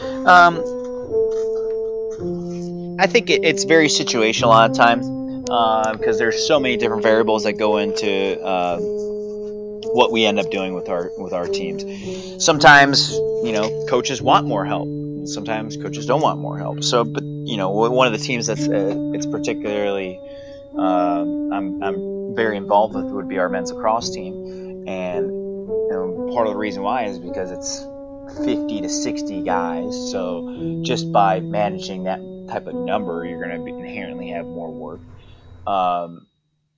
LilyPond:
\new Staff \with { instrumentName = "tuba" } { \time 4/4 \tempo 4 = 55 c'8 b8 a4 f4 g4 | c16 c'8. b8 a8 gis4 a4 | gis4 a4. g8 fis8 d8 | a4 d2.~ |
d4 d'4 cis'4 d'4 | g4 c'8 b8 fis4 g8 a8 | b4 cis'4 d'4 b4 | e4 fis4 b2 | }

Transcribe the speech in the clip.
Um, I think it, it's very situational a lot of times because uh, there's so many different variables that go into uh, what we end up doing with our with our teams. Sometimes you know coaches want more help. And sometimes coaches don't want more help. So, but you know, one of the teams that's uh, it's particularly um, I'm, I'm very involved with would be our men's lacrosse team. And, and part of the reason why is because it's 50 to 60 guys. So just by managing that type of number, you're going to inherently have more work. Um,